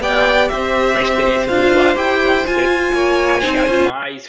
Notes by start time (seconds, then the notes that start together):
0.00 B3 G4 D5 G5
0.48 C4 C5 E5
1.47 D4 F4 F5
1.95 E4 G4 G5
2.45 F4 G#5
2.92 A#3 C#5
3.41 C4 D#4 C5
3.67 C#4 F4